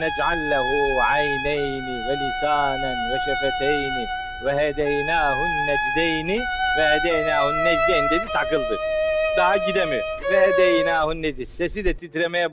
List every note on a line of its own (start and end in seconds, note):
0.00 1.54 G#5
1.56 4.83 F#5
4.84 6.36 G#5
6.36 7.10 F#5
7.10 8.26 E5
8.27 10.19 D#5
10.22 10.99 C#5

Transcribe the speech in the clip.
nec'allehu ayneyni ve lisanen ve şefeteyni ve hedeynâhun necdeyni ve hedeynâhun necdeyn dedi takıldı. Daha gidemiyor. Ve hedeynâhun necdeyn. Sesi de titremeye